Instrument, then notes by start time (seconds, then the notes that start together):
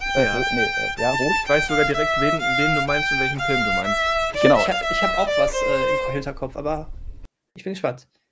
violin
0.00 G5
0.97 A5
1.46 G5
1.68 F5
1.93 E5
2.39 F5
2.87 G5
3.38 F5
3.83 E5
4.34 D5
4.55 E5
4.71 F5
4.82 E5
5.26 D5
5.52 C5